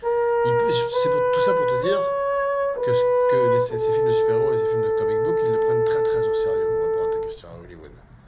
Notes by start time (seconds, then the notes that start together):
0.02 A#4
0.91 B4
1.82 C#5
2.76 B4
3.69 A4